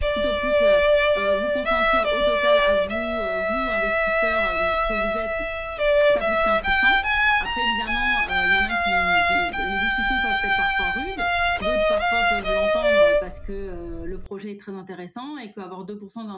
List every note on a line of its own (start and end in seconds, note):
0.01 1.65 D5
1.65 2.04 E5
2.04 2.87 D5
2.89 5.78 E5
5.78 6.19 D5
6.20 6.61 E5
6.63 7.03 G5
7.03 7.44 G#5
7.44 7.86 A#5
7.86 8.28 G#5
8.28 8.68 G5
8.68 9.51 F5
9.52 11.17 G5
11.17 11.58 F5
11.61 11.99 D#5
11.99 12.41 F5
12.44 12.82 D#5
12.82 13.24 D5